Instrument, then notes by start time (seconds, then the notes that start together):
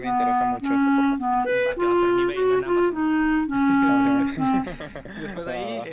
clarinet
0.00 B3
0.60 C#4
1.18 B3
1.45 B4
1.76 F4
2.32 F#4
2.65 F4
2.91 D#4
3.46 C#4
4.35 C4